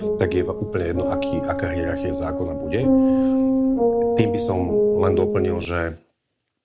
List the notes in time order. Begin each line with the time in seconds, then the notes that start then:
0.00 G#3
0.94 C#4
2.82 C4
3.76 A#3
4.67 G#3